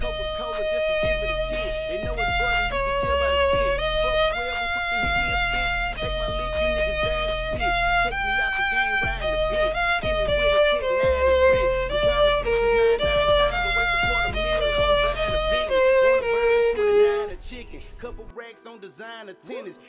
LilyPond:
\new Staff \with { instrumentName = "violin" } { \time 4/4 \tempo 4 = 111 dis''1 | f''4 cis''2 dis''4 | f''2. dis''4~ | dis''2 f''4 g''4~ |
g''4 dis''4 f''8 dis''8 d''4 | c''2 d''4 ais'4 | d''4 f''4. dis''8 d''4 | dis''4 c''4 ais'4 gis'4 | }